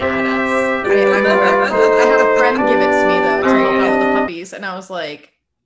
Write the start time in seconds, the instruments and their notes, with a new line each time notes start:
0.00 tuba C4, trombone G4, horn C5, trumpet E5
0.83 tuba G3, horn B4, trumpet D5
1.28 trombone F4
1.69 tuba A3, trombone D#4, horn C5, trumpet C5
2.56 tuba B3, trombone D4, horn G4, trumpet D5
3.43 trombone C4, tuba C4, trumpet D#5
3.85 trombone D4